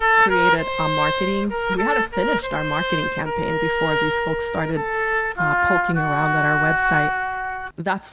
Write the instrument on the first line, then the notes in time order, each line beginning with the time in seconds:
oboe
0.00 A4
0.29 A#4
0.57 C5
1.50 A#4
1.77 A4
2.12 A#4
2.42 C5
3.24 A#4
4.75 A4
5.36 F4
5.94 F#4